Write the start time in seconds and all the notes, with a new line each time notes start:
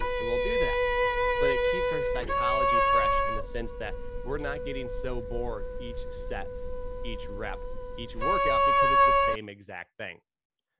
0.00 B4
2.28 C#5
3.41 B4
8.21 C#5